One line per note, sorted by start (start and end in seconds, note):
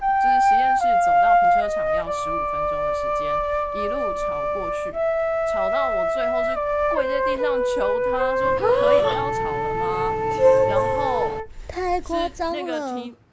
0.00 0.80 G5
0.80 1.61 F5
1.61 2.02 D#5
2.05 4.92 D5
4.92 6.55 E5
6.55 6.95 D5
6.95 7.36 C5
7.37 8.17 B4
8.17 8.59 C5
8.59 9.00 B4
9.02 11.49 A4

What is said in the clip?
就是实验室走到停车场要十五分钟的时间，一路吵过去，吵到我最后是跪在地上求他说可以不要吵了吗？然后太夸是张那个了停！